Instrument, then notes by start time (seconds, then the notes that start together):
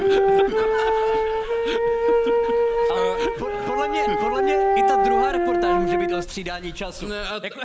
flute
0.00 G4
0.50 A4
1.47 A#4
3.40 G#4
4.35 G4
5.30 F4